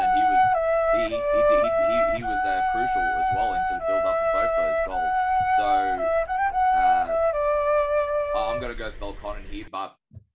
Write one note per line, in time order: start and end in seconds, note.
0.00 0.54 F#5
0.54 1.08 E5
1.11 1.63 D5
1.63 2.17 E5
2.21 3.79 F#5
3.79 4.87 E5
4.89 5.97 F#5
5.97 6.24 E5
6.27 6.37 F#5
6.37 6.51 G5
6.51 7.05 F#5
7.06 7.32 E5
7.32 8.67 D5